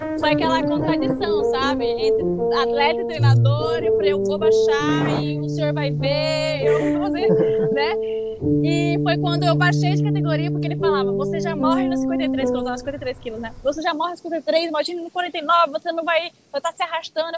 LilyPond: \new Staff \with { instrumentName = "tuba" } { \time 4/4 \tempo 4 = 150 dis'8 d'8 c'8 d'8 dis'8 c'8 gis8 ais8 | c'8 ais8 a8 f8 ais2 | ais,4 ais8 a8 g4 a4 | d2. cis'4~ |
cis'8 a8 d'4 a2~ | a4 d2.~ | d2. g4~ | g4 c'2 b4 | }